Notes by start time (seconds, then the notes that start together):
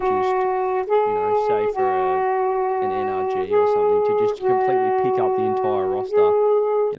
0.00 F#4
0.87 G#4
1.72 F#4
3.47 G#4
4.37 F#4
6.09 G#4